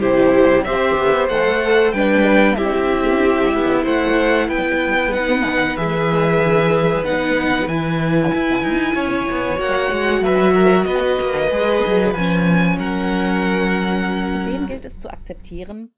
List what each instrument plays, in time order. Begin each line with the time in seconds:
0.00 cello C3, viola E4, violin G4 C5
0.63 cello C4, viola G4, violin C5 E5
0.98 cello B3
1.28 cello A3, viola A4, violin F#5
1.92 cello G3, viola D4, violin B4 G5
2.57 cello C4, viola E4, violin G4 E5
3.53 cello B3
3.83 cello A3, violin C5 F#5
4.48 cello B3, violin B4 G5
5.12 viola D#4, violin F#5
5.76 cello E3, viola G#4, violin E5
7.03 cello B3, viola D#4, violin F#5
7.66 cello E3, viola E4, violin G#5
8.34 cello E4
8.62 cello D#4
8.94 cello C#4, violin C#5
9.30 cello B3
9.54 cello A#3, viola F#4, violin F#5
9.91 cello G#3
10.20 cello F#3, violin B4 E5
10.53 violin A#4
10.84 cello B3, violin B4 D#5
11.20 cello A#3
11.50 cello G#3, viola G#4
11.86 cello F#3
12.13 cello F3, viola C#4, violin G#5
12.77 cello F#3, violin A#4 F#5